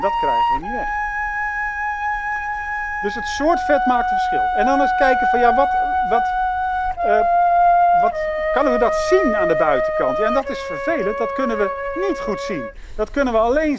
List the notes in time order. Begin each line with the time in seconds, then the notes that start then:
0.00 A#5
0.62 G#5
3.47 F#5
6.96 F5
8.11 D#5
10.44 C#5